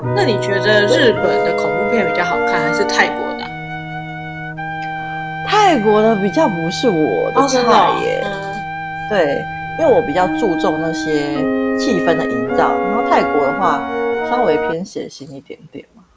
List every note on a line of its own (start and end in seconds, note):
0.00 1.14 B2
0.00 2.26 D#4
0.00 1.16 F#4
0.00 1.15 B4
1.15 2.29 G#3
1.15 2.27 B4
1.15 2.84 F5
2.27 3.41 A#3
2.27 3.40 D4
2.27 11.33 A#4
2.84 4.54 F#5
3.40 10.20 D#3
3.40 12.46 D#4
4.56 11.34 G5
10.20 11.33 D#4
11.33 12.46 C4
11.33 13.60 G#4
11.33 12.48 D#5
12.47 13.60 B3
12.47 14.17 C#4
12.47 13.61 F5
13.60 14.73 A#3
13.60 14.73 A#4
13.60 14.73 F#5
14.18 14.73 D#4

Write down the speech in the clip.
那你觉得日本的恐怖片比较好看，还是泰国的啊？泰国的比较不是我的菜耶。哦，嗯，对，因为我比较注重那些气氛的营造，然后泰国的话稍微偏血腥一点点嘛。